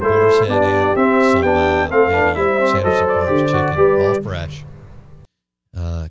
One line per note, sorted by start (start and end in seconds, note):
0.00 0.47 A3
0.00 0.49 E4
0.00 0.48 A4
0.00 0.47 C5
0.47 0.94 B3
0.47 0.96 D4
0.47 1.88 G4
0.47 0.95 D5
0.95 1.42 C4
0.95 1.43 C4
0.95 1.42 E5
1.42 1.89 B3
1.42 1.89 D4
1.42 1.89 G5
1.88 2.36 A3
1.88 2.12 C4
1.88 2.11 A4
1.88 2.34 F5
2.11 2.35 D4
2.11 2.34 B4
2.34 2.83 G3
2.34 2.58 E4
2.34 3.76 C5
2.34 2.81 E5
2.58 2.82 C4
2.83 3.28 F#3
2.83 3.26 A4
2.83 3.07 D#5
3.08 4.25 D5
3.26 3.75 D3
3.26 3.49 G4
3.53 3.75 F#4
3.75 4.23 G3
3.75 4.22 G4
3.75 4.23 B4